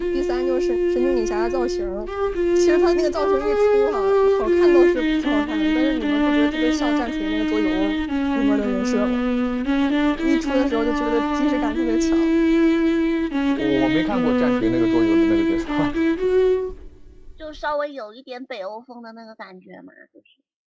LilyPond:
\new Staff \with { instrumentName = "viola" } { \time 4/4 \tempo 4 = 115 f'1 | g'8 f'4. g'8 gis'4 g'8~ | g'8 f'4 dis'8 d'8 dis'4 d'8~ | d'8 dis'8 d'8 dis'2 cis'8~ |
cis'8 b2 cis'8 d'8 e'8 | cis'8 d'2 e'4.~ | e'4. cis'8 dis'4 b4 | e'2 d'8 e'8 fis'4 | }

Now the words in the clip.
第三就是神奇女侠的造型，其实他那个造型一出哈，好看倒是挺好看的，但是你们不觉得特别像战锤那个桌游里面的人设吗？一出的时候就觉得即视感特别强。我我没看过战锤那个桌游的那个角色，就稍微有一点北欧风的那个感觉嘛，就是